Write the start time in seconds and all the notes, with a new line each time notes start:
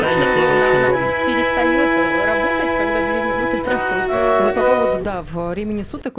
0.00 D#4 F#4 B4 A5
0.92 E4 G#5
3.64 D#4 F#4 F#5
4.07 A#3 C#5 E5
4.54 B3 B4 D#5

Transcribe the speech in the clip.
таймер, очень тоже удобно. очень Она удобно. перестает э, работать, когда две минуты проходят. Ну вот по поводу, да, в времени суток